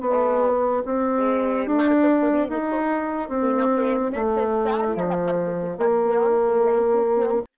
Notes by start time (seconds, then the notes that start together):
0.00 B3
0.85 C4
1.66 D4
2.48 D#4
3.28 C4
4.14 A3
4.95 F3
5.77 A#3